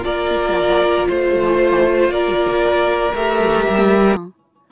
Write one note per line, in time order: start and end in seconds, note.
0.00 1.07 A#3
0.00 3.10 F4
0.00 1.08 A#4
0.00 1.07 D5
1.08 2.09 A3
1.08 2.11 C5
1.08 2.12 C5
2.09 3.12 A#3
2.09 4.17 A#4
2.09 3.14 D5
3.14 3.65 A3
3.14 4.17 G4
3.14 4.17 E5
3.69 4.17 G3